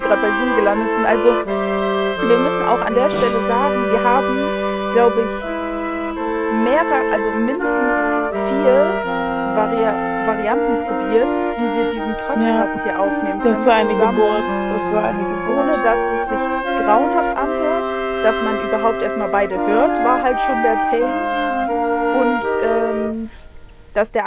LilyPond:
<<
  \new Staff \with { instrumentName = "flute" } { \time 4/4 \tempo 4 = 83 c''4. d''8 e''4 d''4~ | d''2.~ d''8 e''8~ | e''8 c''2 d''4 e''8~ | e''8 f''2.~ f''8~ |
f''8 g''2. gis''8~ | gis''4. g''4. f''4 | e''2. f''4 | g''4 f''2 dis''4 | }
  \new Staff \with { instrumentName = "oboe" } { \time 4/4 g'4 a'8 b'8 c''2 | b'1~ | b'8 a'2 f'4 ais'8~ | ais'4. a'4 ais'4.~ |
ais'2~ ais'8 c''4.~ | c''4 cis''4. c''4 ais'8 | c''2. ais'8 gis'8 | g'4 c''4 ais'2 | }
  \new Staff \with { instrumentName = "clarinet" } { \time 4/4 e'4. f'8 g'4 a'4 | g'2.~ g'8 e'8~ | e'2~ e'8 d'4 g'8~ | g'8 c'2 d'8 dis'8 f'8 |
d'8 dis'2. f'8~ | f'2~ f'8 e'8 f'4 | g'2. f'4 | dis'4. d'16 c'16 d'4 g'4 | }
  \new Staff \with { instrumentName = "bassoon" } { \time 4/4 c'8 b8 a4 g4 f4 | g2.~ g8 gis8~ | gis8 a2 ais8 a8 g8~ | g8 f2 ais8 c'8 d'8 |
ais8 dis'4. d'8 c'8 ais8 gis8 | g8 f4 c'8 ais8 c'8 cis'4 | c'2. d'4 | dis'4 gis4 ais4 dis4 | }
>>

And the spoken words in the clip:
gerade bei Zoom gelandet sind. Also wir müssen auch an der Stelle sagen, wir haben, glaube ich, mehrere, also mindestens vier Vari Varianten probiert, wie wir diesen Ja, Podcast hier aufnehmen können, das war eine zusammen, Geburt. Das war eine ohne Geburt. dass es sich grauenhaft anhört, dass man überhaupt erstmal beide hört, war halt schon der Pain. Und ähm, dass der